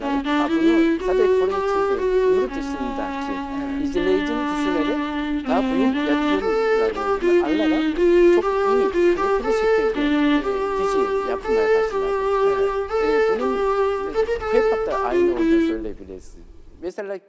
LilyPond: \new Staff \with { instrumentName = "viola" } { \time 4/4 \tempo 4 = 121 cis'8 d'8 e'4 fis'4 g'4 | fis'4 cis'2. | d'2. c'4 | d'4 a'4 g'8 f'8 dis'4 |
f'4 g'4 f'8 g'8 a'4 | d'4 g'2 a'4 | g'2 a'4 g'4~ | g'8 a'16 ais'16 a'4 g'8 f'8 e'4 | }